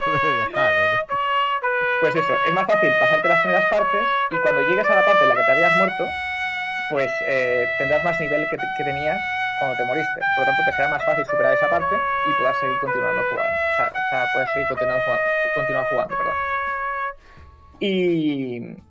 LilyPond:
\new Staff \with { instrumentName = "trumpet" } { \time 4/4 \tempo 4 = 112 cis''4 dis''4 cis''4 b'4 | cis''4 dis''4 e''8 dis''8 cis''4 | b'4 d''4 e''4 fis''4~ | fis''4 e''2. |
fis''2. g''4 | fis''8 e''8 d''4 cis''2 | b'4 e''4 fis''4 e''8 dis''8~ | dis''2 cis''2 | }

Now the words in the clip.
ya está. ¿no? Pues eso, es más fácil pasarte las primeras partes y cuando llegues a la parte en la que te habías muerto, pues eh, tendrás más nivel que, te- que tenías cuando te moriste. Por lo tanto, te será más fácil superar esa parte y podrás seguir continuando jugando. O sea, o sea puedes seguir continuando jugando, continuar jugando, perdón. Y,